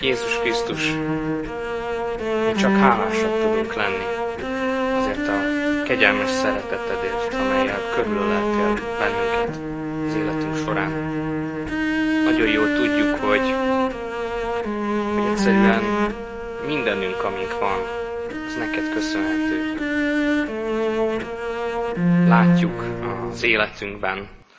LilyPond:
\new Staff \with { instrumentName = "cello" } { \time 4/4 \tempo 4 = 82 ais4 dis4 ais4 a8 g8 | a4 ais4 c'4 d'4 | c'4 ais4 c'8 ais8 gis4 | ais4 dis2. |
dis'4 d'4 c'4 ais4 | gis4 g8 gis8 ais2~ | ais4 dis'2 d'4 | a4 ais4 f4 ais,4 | }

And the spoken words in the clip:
Jézus Krisztus, mi csak hálásak tudunk lenni azért a kegyelmes szeretetedért, amelyel körülöleltél bennünket az életünk során. Nagyon jól tudjuk, hogy, hogy egyszerűen mindenünk, amink van, az neked köszönhető látjuk az életünkben